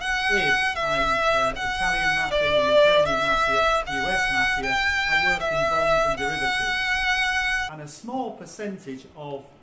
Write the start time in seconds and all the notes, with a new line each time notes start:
0.00 F#5
0.75 E5
1.56 F#5
2.30 D5
3.06 E5
3.86 F#5
4.62 G5
5.40 E5
6.16 F#5